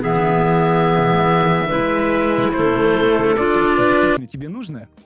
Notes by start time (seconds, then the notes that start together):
0.00 E3 B3 G#4 E5
1.67 G#3 E4 B4
2.52 A3 A4 C5
3.36 D4 F4 D5
3.76 B4